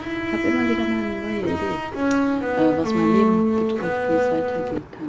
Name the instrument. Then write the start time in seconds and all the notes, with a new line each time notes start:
double bass
0.00 E4
1.45 D#4
1.94 C#4
2.41 B3
2.84 A3
3.81 B3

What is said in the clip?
Ich habe immer wieder mal eine neue Idee, äh, was mein Leben betrifft, wie es weitergehen kann.